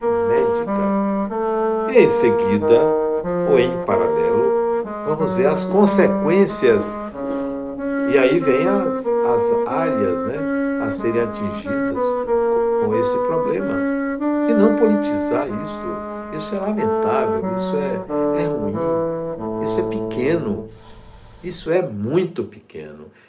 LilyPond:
\new Staff \with { instrumentName = "bassoon" } { \time 4/4 \tempo 4 = 93 ais4 g4 a4 ais4 | dis4 f4 ais4. gis8 | fis4 g4 gis4 cis4 | cis'4 c'4 ais4 c'4 |
cis'4 gis4 cis'8 b8 ais4 | b4 cis'4 d'2 | gis2 a4 fis4 | d4 e4 a,2 | }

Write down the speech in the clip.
médica. Em seguida, ou em paralelo, vamos ver as consequências. E aí vem as, as áreas né, a serem atingidas com, esse problema. E não politizar isso. Isso é lamentável, isso é, é ruim, isso é pequeno, isso é muito pequeno.